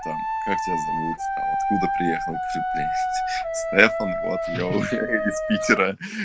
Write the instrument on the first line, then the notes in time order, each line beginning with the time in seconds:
flute
0.00 A5
1.17 G5
2.31 F#5
3.42 E5
4.63 D#5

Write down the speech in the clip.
там, как тебя зовут, там, откуда приехал, блин, Стефан, вот, я из Питера.